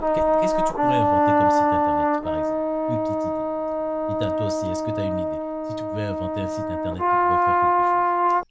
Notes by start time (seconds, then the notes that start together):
0.00 D#4
0.76 D4
2.22 D#4
6.99 F4